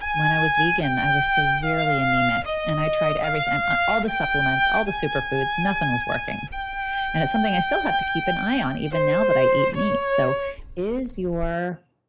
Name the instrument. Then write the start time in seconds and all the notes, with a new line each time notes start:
violin
0.00 G#5
0.82 G5
1.62 F5
2.45 D#5
3.23 F5
4.07 G5
4.86 G#5
6.51 G5
8.92 C5
9.74 C#5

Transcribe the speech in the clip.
When I was vegan, I was severely anemic and I tried everything, uh, all the supplements, all the superfoods, nothing was working. And it's something I still have to keep an eye on even now that I eat meat. So, is your